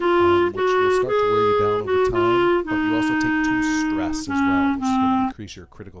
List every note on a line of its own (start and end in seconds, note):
0.00 0.52 F4
0.54 1.05 F#4
1.05 1.84 G#4
1.84 2.11 F#4
2.11 2.64 F4
2.64 4.23 D#4
4.26 4.78 C#4
4.78 5.31 C4